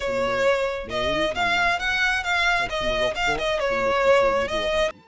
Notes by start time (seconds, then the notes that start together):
0.00 C#5
0.89 D#5
1.35 F5
1.79 F#5
2.23 F5
2.69 D#5
3.15 F5
3.38 D#5
3.59 C#5
4.48 D#5